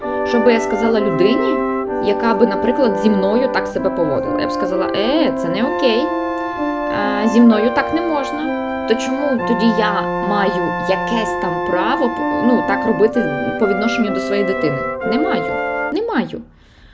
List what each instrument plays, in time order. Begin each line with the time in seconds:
0.00 tuba B3, trombone D4, horn G4, trumpet D5
0.48 trumpet E5
0.69 trumpet F5
0.94 tuba C4, trombone C4, trumpet E5
1.86 tuba B3, trombone D4, trumpet G5
2.79 tuba G3, horn B4
3.74 tuba C4, trombone E4, horn C5
4.22 tuba D4, trombone F4
4.69 tuba E4, trombone G4
5.14 tuba C4, trombone E4
5.60 trombone F4, tuba F4, trumpet A5
6.07 tuba E4
6.56 tuba D4, horn D5
7.01 tuba C4
7.50 tuba A#3, trumpet G5
8.41 tuba C4, trombone E4, horn C5
9.37 tuba F3, trombone F4, trumpet A5
11.26 tuba F4
11.71 tuba E4
12.16 tuba D4, horn D5
12.65 tuba C4
13.13 tuba B3, trombone G4, trumpet G5
13.61 trumpet F5
14.04 tuba C4, horn C5, trumpet E5
14.53 tuba B3
15.00 tuba A3, trombone C4, trumpet F5
15.47 trombone D4